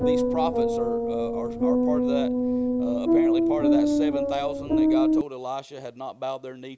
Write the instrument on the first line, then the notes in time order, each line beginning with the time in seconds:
tuba
0.00 B3
0.53 A#3
1.59 B3
3.05 E4
3.60 D4
4.10 C#4
4.69 D#4